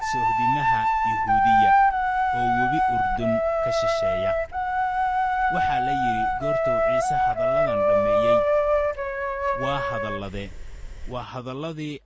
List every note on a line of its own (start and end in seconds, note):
0.00 1.27 A5
1.27 1.90 G5
1.90 3.18 F#5
3.19 4.47 E5
4.51 6.40 F#5
6.40 7.01 E5
7.01 7.33 F#5
7.35 7.66 E5
7.66 8.94 D5
8.95 10.23 C#5